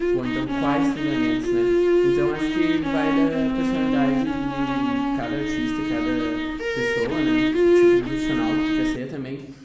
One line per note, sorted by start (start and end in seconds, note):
0.00 0.22 F4
0.24 0.47 D#4
0.47 0.94 C#4
0.96 1.43 D#4
1.44 2.34 F4
2.34 2.81 D#4
2.82 3.29 C#4
3.31 4.26 C4
4.26 5.20 C#4
5.22 6.59 D#4
6.59 7.07 A#4
7.11 7.54 D#4
7.54 8.01 F4
8.06 8.96 D#4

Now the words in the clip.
Bom, então quais fundamentos, né? Então acho que vai da personalidade de cada artista, cada pessoa, né? O tipo de profissional que tu quer ser também.